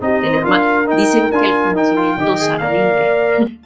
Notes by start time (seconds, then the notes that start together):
0.00 C4 D#4 G4 D#5
0.23 C5
0.42 D4 F4 A#4 F5
0.86 D#4 G5
1.31 D4 F4 G#5
1.71 D#4 G5
1.96 F4
2.17 D#3 G4 D#5
2.39 G#4
2.57 A#3 A#4 D5 F5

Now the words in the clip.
tener más. Dicen que el conocimiento os hará libre.